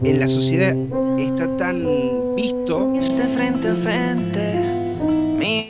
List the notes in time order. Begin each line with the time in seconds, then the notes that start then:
0.00 C3
0.91 C4
1.82 B3
2.74 C4
3.62 F3
4.52 F4
4.99 D#4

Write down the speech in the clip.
en la sociedad está tan visto, Este frente a frente. Mi